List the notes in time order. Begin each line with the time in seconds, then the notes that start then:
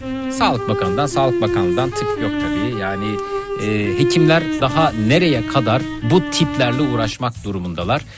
0.00 C4
0.56 G4
1.11 F4
1.91 G#4
2.16 D4
2.71 G4
3.85 F4
4.33 D#4
4.67 D4
4.91 D#4
6.01 D4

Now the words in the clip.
Sağlık Bakanı'ndan, Sağlık Bakanlığı'ndan tık yok tabii. Yani e, hekimler daha nereye kadar bu tiplerle uğraşmak durumundalar.